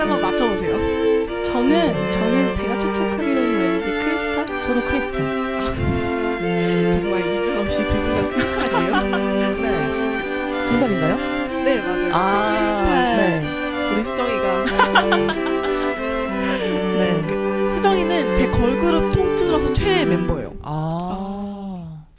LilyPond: <<
  \new Staff \with { instrumentName = "violin" } { \time 4/4 \tempo 4 = 94 d''4 a'4 d''2~ | d''4 e''4 f''4 g''4 | e''4 f''2 d''4~ | d''4 e''4 d''4 g''4~ |
g''8 f''8 e''8 f''8 g''2 | a''4 g''8 f''8 e''4 d''4 | e''2 d''4 b'4 | c''4 b'4 a'4 g'4 | }
  \new Staff \with { instrumentName = "violin" } { \time 4/4 a'2 ais'4 c''4 | ais'4 a'2 g'4~ | g'4 f'4 a'4 ais'4 | g'1~ |
g'2 c''2~ | c''4 d''4 c''4 b'8 a'8 | g'4 c''8 b'8 a'4 g'4 | a'4. g'4 fis'8 e'4 | }
  \new Staff \with { instrumentName = "viola" } { \time 4/4 f'4 e'4 f'4 a'4 | g'4 e'4 d'2 | c'2 f'2 | d'4 c'4 b4 c'4 |
d'4 c'8 d'8 e'8 f'8 g'8 e'8 | f'8 e'8 d'4 g'4. f'8 | e'8 d'8 c'4 d'2~ | d'2~ d'8 c'8 b4 | }
  \new Staff \with { instrumentName = "cello" } { \time 4/4 d'4 c'4 ais4 fis4 | g4 cis'4 d'4 b4 | c'4 a4 f4 ais4 | b4 c'4 g4 a4 |
b4 c'4. d'8 e'8 c'8 | f'4 b4 c'4 g4 | c'8 b8 a8 g8 fis4 g4~ | g8 fis8 g4 d4 e4 | }
>>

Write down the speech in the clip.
한번 어. 맞춰 보세요. 저는, 음. 저는 제가 추측하기로는 왠지 크리스탈? 저도 크리스탈. 정말 이별 없이 두분다 크리스탈이에요? 네. 정답인가요? 네, 맞아요. 아, 제 크리스탈. 네. 우리 수정이가. 네. 그, 수정이는 제 걸그룹 통틀어서 최애 멤버예요. 아. 아.